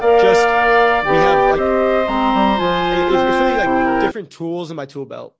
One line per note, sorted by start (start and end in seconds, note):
0.00 1.03 A#3
0.00 1.04 A#4
0.00 1.54 D5
0.00 1.03 F5
1.04 1.56 B3
1.04 2.05 G4
1.04 1.55 G5
1.56 2.07 C4
1.56 3.85 C5
1.56 2.07 D#5
2.05 2.33 G#3
2.05 2.56 C4
2.05 2.58 A#5
2.34 2.59 G3
2.56 3.08 F3
2.56 3.59 F4
2.56 3.10 G#5
3.08 3.59 C4
3.08 4.11 G5
3.61 4.11 C3
3.61 4.11 E4
3.85 4.10 A#4